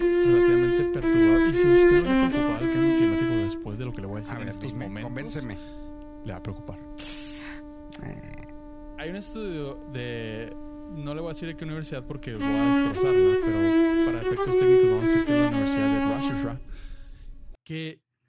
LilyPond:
\new Staff \with { instrumentName = "viola" } { \time 4/4 \tempo 4 = 116 f'2 e'4 f'4 | c'8 d'8 e'2 d'4~ | d'1~ | d'1~ |
d'1~ | d'1 | cis'4 fis'4 e'4. fis'16 g'16 | fis'4 e'8 d'8 cis'2 | }